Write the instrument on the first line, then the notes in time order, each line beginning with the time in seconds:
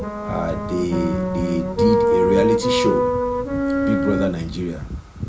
bassoon
0.00 G#3
0.90 F#3
1.75 A#3
2.59 B3
3.44 C#4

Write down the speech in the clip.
uh, they they did a reality show, Big Brother Nigeria,